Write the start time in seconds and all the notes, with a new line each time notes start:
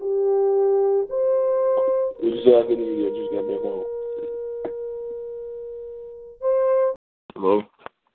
0.00 G4
1.09 C5
2.15 A#4
6.40 C5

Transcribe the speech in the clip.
What you say? I can hear just got back home. Hello.